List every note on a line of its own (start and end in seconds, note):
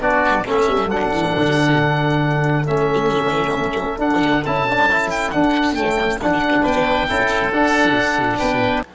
0.00 0.44 B3
0.00 0.44 D4
0.00 0.45 F#4
0.00 0.45 D5
0.45 0.68 A3
0.45 0.89 C#4
0.45 6.62 A4
0.45 0.90 E5
0.68 0.90 G3
0.90 1.12 F#3
0.90 2.66 D4
0.90 2.66 F#5
1.12 1.34 E3
1.36 2.68 D3
2.66 3.98 A3
2.66 3.98 C#4
2.66 3.99 E5
3.98 4.42 D4
3.98 4.43 D4
3.98 4.44 F#5
4.45 5.33 C#4
4.45 4.68 E4
4.45 5.10 A5
4.68 4.90 D4
4.90 5.33 E4
5.10 5.31 G5
5.31 5.75 D4
5.31 5.76 D4
5.31 5.74 F#5
5.74 6.19 A3
5.74 6.20 C#4
5.74 6.19 G5
6.22 6.65 D4
6.22 7.08 D4
6.22 6.66 F#5
6.62 7.09 B3
6.62 7.06 B4
6.62 7.52 G5
7.08 7.52 C#4
7.08 7.52 E4
7.08 8.38 A4
7.52 8.40 D4
7.52 8.83 D4
7.52 8.38 F#5
8.38 8.83 B3
8.38 8.83 B4
8.38 8.82 G5